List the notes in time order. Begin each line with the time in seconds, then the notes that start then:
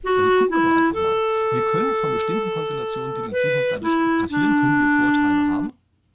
0.03 F#4
0.49 E4
0.92 A4
3.31 B4
3.81 E4
4.29 D4